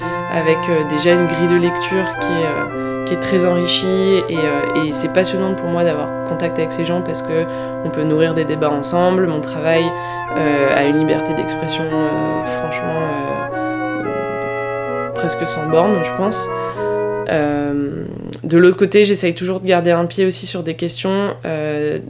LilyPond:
<<
  \new Staff \with { instrumentName = "trumpet" } { \time 4/4 \tempo 4 = 111 a''2 g''4 a''4 | g''8 f''8 e''2. | f''4 g''2.~ | g''1~ |
g''2 a''4 f''4 | g''2 ais''4 gis''4~ | gis''4 fis''4 e''2 | fis''4 dis''4 cis''4 b'4 | }
  \new Staff \with { instrumentName = "horn" } { \time 4/4 c''1 | b'4 c''2 a'4 | b'4 c''2.~ | c''1~ |
c''2. ais'4~ | ais'2 dis''2~ | dis''8 cis''4 c''8 cis''2~ | cis''4 b'4 ais'4 gis'4 | }
  \new Staff \with { instrumentName = "trombone" } { \time 4/4 f'2 e'4 f'8 e'8 | f'4 g'2. | f'4 e'2.~ | e'1~ |
e'2 f'2 | dis'2 fis'2 | f'4 fis'4 gis'2 | fis'2~ fis'8 e'8 dis'4 | }
  \new Staff \with { instrumentName = "tuba" } { \time 4/4 f2 c'4 f'8 e'8 | d'4 c'2 cis'4 | d'4 c'2.~ | c'1~ |
c'2 f'4 d'4 | dis'4 dis4 dis'4 b4 | cis'4 dis'4 cis'4. b8 | ais4 b4 fis4 gis4 | }
>>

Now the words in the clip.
avec déjà une grille de lecture qui est, très enrichie. Et, et c'est passionnant pour moi d'avoir contact avec ces gens parce que on peut nourrir des débats ensemble. Mon travail a une liberté d'expression, franchement, presque sans borne, je pense. De l'autre côté, j'essaye toujours de garder un pied aussi sur des questions